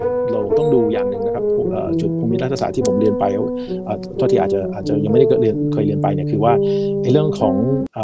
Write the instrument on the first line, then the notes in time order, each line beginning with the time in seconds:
tuba
0.00 B3
0.49 A#3
0.93 B3
1.13 A#3
1.36 G#3
1.64 F#3
1.86 E3
2.28 F#3
2.80 B3
3.68 F#3
4.16 G3
4.61 F#3
4.83 D3
5.09 A3
5.52 D3
6.46 G3
7.39 C4